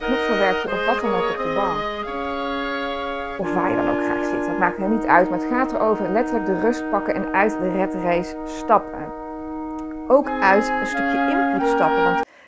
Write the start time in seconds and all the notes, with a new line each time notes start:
0.00 D#4 A#4 D#5 F#5
0.66 G#3 G#4 C5 D#5
1.00 A#3 C#5
1.36 C4 D#5
1.71 G#3
2.02 C#4 C#5 F5
3.40 D4 F4 A#4 G#5
4.74 D#4 F#5
10.21 C4 G#4 G#5
10.90 C#4 F5
11.57 A#3 A#4 G5